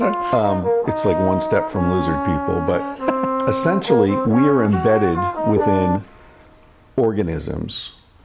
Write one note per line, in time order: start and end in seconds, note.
0.00 0.42 F4
0.42 0.62 D#4
0.62 0.84 A#3
0.86 1.72 D#4
1.72 2.98 C#4
2.98 3.83 C4
3.86 4.07 A#3
4.07 4.28 C4
4.29 4.72 C#4
4.72 5.14 F#4
5.14 5.34 F4
5.34 5.56 D#4
5.58 6.01 D4